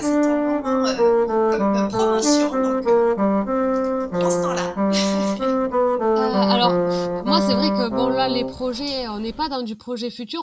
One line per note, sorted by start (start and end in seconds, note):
0.00 0.63 D4
0.63 0.94 C4
0.96 1.26 A#3
1.26 1.57 A3
1.57 1.89 G3
1.92 2.21 A3
2.21 2.51 D4
2.51 2.82 C4
2.84 3.16 A#3
3.16 3.44 G3
3.44 4.08 C4
4.11 4.74 F3
4.75 5.38 G3
5.38 5.69 C4
5.70 5.98 B3
5.98 6.30 A3
6.32 6.60 G3
6.60 7.23 F3
7.24 7.87 G3
7.89 8.52 C3